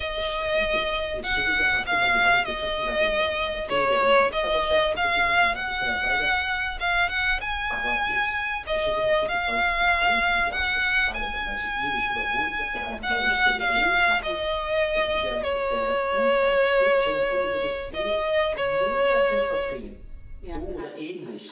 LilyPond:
\new Staff \with { instrumentName = "violin" } { \time 4/4 \tempo 4 = 97 dis''2 fis''4 f''4 | dis''2 cis''4 dis''4 | f''4 fis''2 f''8 fis''8 | gis''2 dis''4 f''4~ |
f''4 fis''4 gis''2~ | gis''4 fis''4 f''4 dis''4~ | dis''4 cis''2.~ | cis''4 dis''4 cis''2 | }